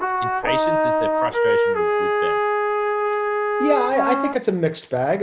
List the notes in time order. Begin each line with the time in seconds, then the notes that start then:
0.00 F#4
0.45 D#4
1.33 A#4
1.75 G#4
3.93 C#4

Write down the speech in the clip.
impatience? Is there frustration with, with Ben? Yeah, I, I, think it's a mixed bag.